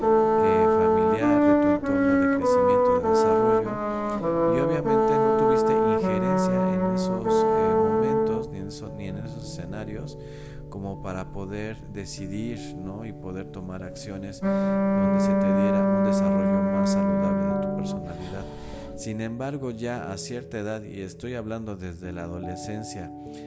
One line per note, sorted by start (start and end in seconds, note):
0.00 1.19 A3
1.19 1.79 D4
1.81 2.39 C#4
2.39 2.99 B3
3.02 3.62 A3
3.64 4.20 G#3
4.20 4.80 E3
4.84 6.01 A3
6.01 7.21 F#3
7.23 8.43 A3
8.43 14.41 D3
14.41 18.01 G3